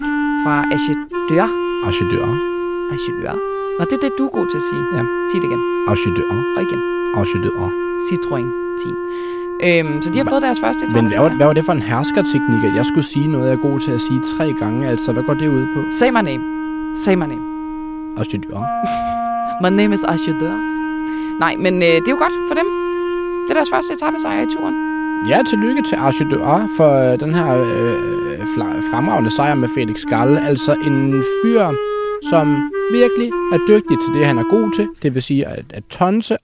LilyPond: \new Staff \with { instrumentName = "clarinet" } { \time 4/4 \tempo 4 = 55 d'4 f'2 g'4 | f'1~ | f'4 dis'2 d'4 | dis'1~ |
dis'4 ais4 dis'2 | f'2 dis'2~ | dis'4 f'4 dis'4. d'8 | dis'8 g'8 gis'8 d'8 g'8 f'8 e'4 | }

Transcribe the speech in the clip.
fra Achedør. Archidør. Achedør. Nå, det er det, du er god til at sige. Ja. Sig det igen. Archidør. Og igen. Archidør. Citroën Team. Øhm, så de har Hva- fået deres første Men hvad var, etape hvad var det for en herskerteknik, at jeg skulle sige noget, jeg er god til at sige tre gange? Altså, hvad går det ud på? Say my name. Say my name. Archidør. My name is Ashidør. Nej, men øh, det er jo godt for dem. Det er deres første etappesejr i turen. Ja, tillykke til Archidør for øh, den her øh, fla- fremragende sejr med Felix Galle. Altså en fyr, som virkelig er dygtig til det, han er god til. Det vil sige at, at tonse